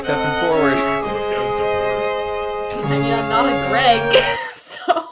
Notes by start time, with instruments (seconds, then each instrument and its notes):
0.00 double bass C4, saxophone A4, violin D#5 F#5
0.50 double bass C#4, saxophone G#4, violin C#5 E5
1.02 double bass G#3, violin C5 D#5
2.82 double bass C#3, violin C#5 F5
3.34 double bass C#4
3.61 double bass C4
3.87 double bass A#3, saxophone A#4, violin G5